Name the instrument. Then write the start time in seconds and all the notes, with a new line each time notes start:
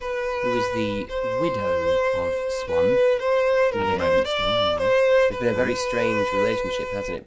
violin
0.00 B4
1.09 C5
2.67 B4
3.19 C5
3.72 A#4
3.98 C5
4.25 D5
4.78 C5
5.31 B4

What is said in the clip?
who is the widow of Swan at the moment, still, anyway. It's been a very strange relationship, hasn't it?